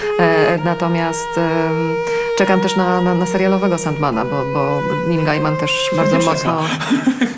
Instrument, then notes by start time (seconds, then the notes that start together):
violin
0.00 G#4
0.57 A#4
4.12 B4
5.32 C5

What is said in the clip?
E, natomiast e, czekam też na, na, na, serialowego Sandmana, bo, bo Neil Gaiman też bardzo mocno...